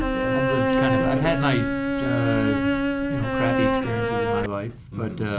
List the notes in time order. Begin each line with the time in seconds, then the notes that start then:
0.00 C4
1.26 C#4
3.23 C4
3.83 A#3